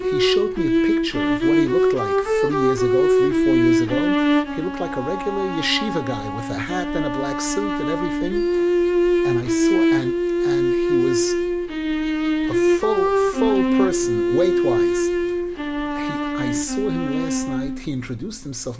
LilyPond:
\new Staff \with { instrumentName = "viola" } { \time 4/4 \tempo 4 = 108 fis'4 e'4 d'8 e'8 fis'8 g'8 | a'8 g'8 fis'4 e'4 d'4 | cis'1 | d'2. f'4~ |
f'4 e'4 f'2~ | f'4 dis'4. f'8 g'4 | c'4 f'2. | d'2 c'2 | }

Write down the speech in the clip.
he showed me a picture of what he looked like three years ago, three, four years ago. He looked like a regular yeshiva guy with a hat and a black suit and everything. And I saw, and and he was a full, full person, weight wise. He, I saw him last night. He introduced himself